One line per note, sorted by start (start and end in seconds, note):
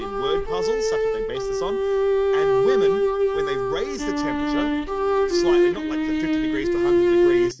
0.00 0.44 G4
0.46 1.34 A4
1.34 3.98 G4
3.98 4.86 D4
4.86 5.30 G4
5.30 5.74 F4
5.76 6.63 D#4
6.63 7.51 F4